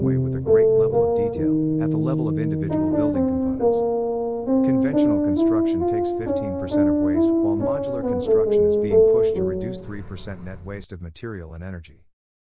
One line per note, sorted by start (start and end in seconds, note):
0.00 0.44 C3
0.46 0.90 A3
0.92 1.35 A#3
1.35 2.68 D#3
2.69 2.92 D#4
2.92 3.13 D4
3.13 3.58 C4
3.59 4.46 A#3
4.46 4.90 C4
4.93 5.36 D4
5.36 5.80 E4
5.80 6.24 F4
6.25 6.70 C#4
6.71 7.14 D4
7.14 7.58 E4
7.60 8.02 C#4
8.02 8.25 B3
8.25 8.45 A3
8.45 8.89 G#3
8.90 9.34 A3
9.35 9.80 F#3